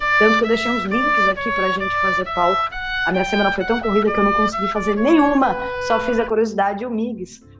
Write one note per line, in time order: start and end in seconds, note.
0.00 0.43 D5
0.43 0.88 E5
0.90 1.35 D5
1.35 1.79 C#5
1.79 2.24 D5
2.25 2.70 E5
2.71 3.13 F#5
3.13 3.58 G5
3.59 3.82 F#5
3.82 4.05 E5
4.06 4.52 D5
4.52 4.74 E5
4.74 4.96 D5
4.96 5.40 C#5
5.40 6.30 B4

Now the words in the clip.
tanto que eu deixei uns links aqui para a gente fazer pauta. A minha semana foi tão corrida que eu não consegui fazer nenhuma, só fiz a curiosidade e o Migs